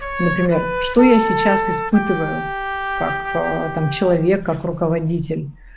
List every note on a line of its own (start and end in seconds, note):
0.00 0.48 C#5
0.50 0.97 B4
0.97 1.92 A4
1.92 4.32 G4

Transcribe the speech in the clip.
Например, что я сейчас испытываю как там, человек, как руководитель?